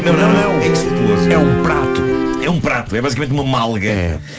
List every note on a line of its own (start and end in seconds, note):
0.00 0.41 F3
0.00 0.44 C#4
0.00 1.26 G4
0.00 0.84 A#4
0.44 0.85 E3
0.44 2.50 C4
0.84 1.67 F3
0.84 1.66 G#4
1.26 2.08 F4
1.69 2.51 C3
1.69 2.51 G4
2.09 2.50 E4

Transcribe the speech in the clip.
Não, não, não. É insultuoso. É um prato. É um prato, é basicamente uma malga É.